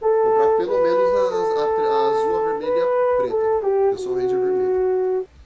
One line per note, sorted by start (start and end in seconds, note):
0.01 0.66 A4
0.66 1.30 B4
1.30 2.62 A4
2.62 3.28 B4
3.30 3.62 A4
3.62 3.95 G4
3.95 5.26 F#4